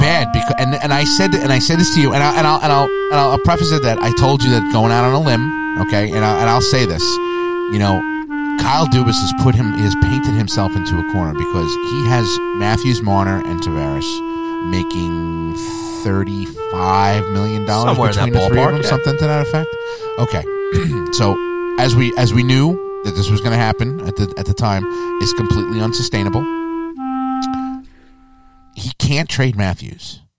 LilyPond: \new Staff \with { instrumentName = "clarinet" } { \time 4/4 \tempo 4 = 69 ais4 d'4 dis'8 f'8 g'4 | gis'8 f'8 d'8 g'8 dis'4 g'4 | f'4 dis'8 d'8 c'4 d'4 | dis'4 f'2 e'4~ |
e'2. a'4~ | a'4 ais'2 a'8 g'8 | f'2 g'2~ | g'8 f'4. e'4 c'4 | }